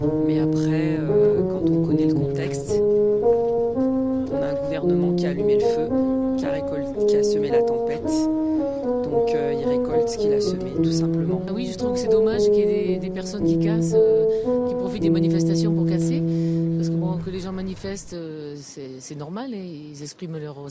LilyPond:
\new Staff \with { instrumentName = "tuba" } { \time 4/4 \tempo 4 = 112 dis2 gis8 fis8 e8 dis8 | cis4 gis4 ais4 c'4 | cis'4 f4 gis8 ais8 c'4 | cis'4 gis4 ais4 dis'4 |
cis'8 b8 ais4 b8 ais8 gis8 fis8 | e4 fis4 b8 a8 gis4 | fis4 e4 a4 b4 | e1 | }